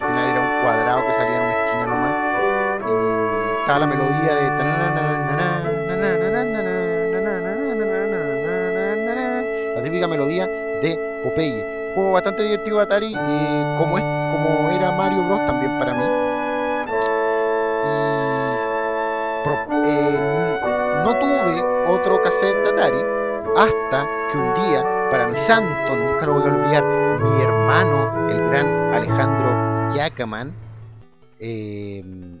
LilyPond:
<<
  \new Staff \with { instrumentName = "trumpet" } { \time 4/4 \tempo 4 = 64 d''4 e''4 d''4 cis''4 | d''2 e''2~ | e''1~ | e''2 fis''2~ |
fis''4 gis''4 a''2~ | a''4 fis''4. e''8 d''4~ | d''4 cis''4. d''8 e''4 | a'8 b'8 cis''4 b'4 a'4 | }
  \new Staff \with { instrumentName = "horn" } { \time 4/4 a'2~ a'8 b'8 a'4~ | a'1~ | a'1~ | a'1~ |
a'4 b'4 cis''2~ | cis''4 a'4 d''8 cis''8 b'4~ | b'4 a'2~ a'8 gis'8 | fis'8 gis'8 a'4 gis'4 e'4 | }
  \new Staff \with { instrumentName = "trombone" } { \time 4/4 fis'4 e'4 fis'4 e'4 | fis'2 cis'2~ | cis'1~ | cis'2 d'2~ |
d'2 e'2~ | e'4 d'8 e'8 fis'2 | e'2 fis'4 e'4 | d'4 e'4. d'8 cis'4 | }
  \new Staff \with { instrumentName = "tuba" } { \time 4/4 d'4 cis'4 d'8 g8 a4 | d2 a2~ | a1~ | a2 d2 |
d'4 b4 a2~ | a4 d'8 cis'8 b4. a8 | gis4 a4 fis4 cis4 | d4 a,4 e4 a,4 | }
>>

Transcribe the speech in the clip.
final era un cuadrado que salía en una esquina nomás. Y estaba la melodía de. La típica melodía de Popeye. Juego bastante divertido de Atari. como, es, como era Mario Bros. también para mí. Y eh, no tuve otro cassette de Atari hasta que un día, para mi santo, nunca lo voy a olvidar, mi hermano, el gran Alejandro Yacaman, eh,